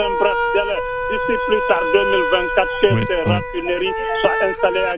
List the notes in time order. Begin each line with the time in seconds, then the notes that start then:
0.00 A#4
0.74 B4
3.84 A4
4.57 A#4